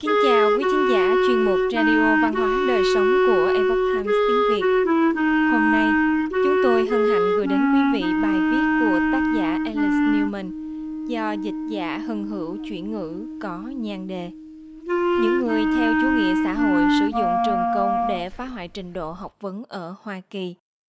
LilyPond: \new Staff \with { instrumentName = "clarinet" } { \time 4/4 \tempo 4 = 105 gis'4 fis'2 dis'4 | fis'2. gis'4 | fis'8 e'8 dis'2 fis'4 | gis'4 cis'4 dis'2~ |
dis'4 d'4 dis'2~ | dis'1~ | dis'2 f'4 dis'4~ | dis'4 d'4 ais2 | }